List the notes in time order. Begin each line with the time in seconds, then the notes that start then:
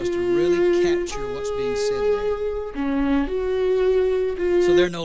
0.00 F4
1.10 G#4
2.74 C#4
3.27 F#4
4.37 F4